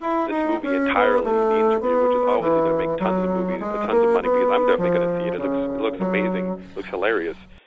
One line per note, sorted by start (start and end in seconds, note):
0.00 0.29 E4
0.29 0.59 D#4
0.63 0.93 C#4
0.93 1.23 B3
1.23 1.80 A3
1.80 2.39 B3
2.39 2.99 E3
2.99 3.58 F#3
3.59 3.89 G#3
3.90 4.19 A#3
4.22 4.77 B3
4.77 5.36 F3
5.36 5.96 C#3
5.98 6.58 F#3